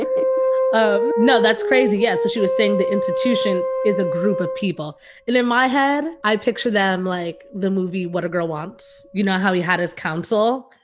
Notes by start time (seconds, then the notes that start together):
0.00 C5
0.78 A#4
1.56 G#4
1.96 A#4
2.35 C5
4.72 C#5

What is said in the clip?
Um, no, that's crazy. Yeah. So she was saying the institution is a group of people. And in my head, I picture them like the movie What a Girl Wants. You know how he had his council?